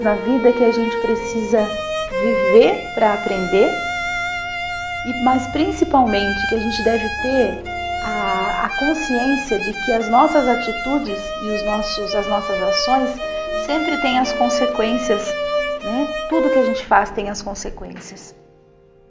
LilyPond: \new Staff \with { instrumentName = "violin" } { \time 4/4 \tempo 4 = 114 ais'2. dis''4 | c''4 f''2.~ | f''2.~ f''8 g''8~ | g''8 gis''2 f''4.~ |
f''8 g''8 gis''4 g''16 gis''16 g''8 f''4~ | f''4 dis''2 d''4~ | d''4 dis''4 f''4 d''4 | dis''4 d''4 dis''4 c''4 | }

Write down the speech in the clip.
na vida que a gente precisa viver para aprender, e mas principalmente que a gente deve ter a, a, consciência de que as nossas atitudes e os nossos, as nossas ações sempre têm as consequências, né? Tudo que a gente faz tem as consequências.